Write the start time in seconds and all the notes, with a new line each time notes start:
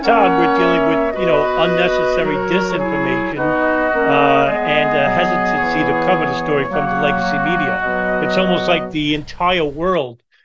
0.00 A#3 C#4 C#5 F#5
0.58 E5
1.11 B3 F#4 B4 D#5
2.22 F#3 A#4 C#5
2.78 E4 G#4
3.34 B3 D#4 F#4 D#5
3.93 A#3 C#4
4.46 G#3 B3 G#4
5.04 F#3
5.55 E3 C#5
6.68 F#3 A#3 F#4
7.78 B2 F#3 D#5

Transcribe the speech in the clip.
time, we're dealing with, you know, unnecessary disinformation uh, and hesitancy to cover the story from the legacy media. It's almost like the entire world